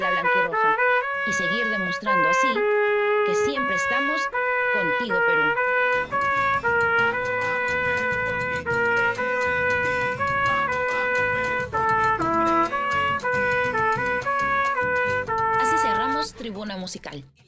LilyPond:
\new Staff \with { instrumentName = "trumpet" } { \time 4/4 \tempo 4 = 118 cis''8 b'8 a'8 b'8 cis''2 | c''4 gis'2 cis''4~ | cis''8 b'4. ais'4 b'4 | cis''4 ais'4 b'2~ |
b'4 ais'4 b'2 | cis''4 b'2 a'4 | e'4 cis''4 b'4 a'8 b'8 | cis''4 b'4 a'2 | }